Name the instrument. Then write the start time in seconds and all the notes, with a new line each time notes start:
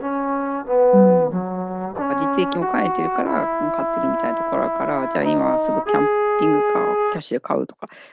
trombone
0.00 C#4
0.65 B3
1.30 F#3
1.97 C#4
2.61 F#4
3.25 E4
5.22 D#4
5.86 G#4